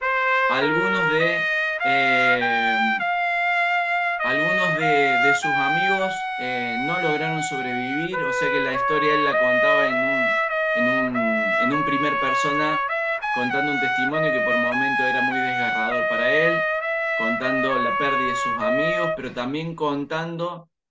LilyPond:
\new Staff \with { instrumentName = "trumpet" } { \time 4/4 \tempo 4 = 100 c''4 ais'4 dis''4 f''4 | g''4 f''2 dis''4 | f''4 g''4 fis''2~ | fis''4. b'4 cis''4 dis''8~ |
dis''8 e''4 dis''4 e''4 cis''8~ | cis''4. e''8 gis''8 fis''4 dis''8~ | dis''8 gis''4 fis''4 dis''4. | e''4 dis''8 cis''4. dis''4 | }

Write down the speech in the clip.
Algunos de, eh, algunos de, de, sus amigos eh, no lograron sobrevivir, o sea que la historia él la contaba en un, en un, en un primer persona, contando un testimonio que por momento era muy desgarrador para él contando la pérdida de sus amigos, pero también contando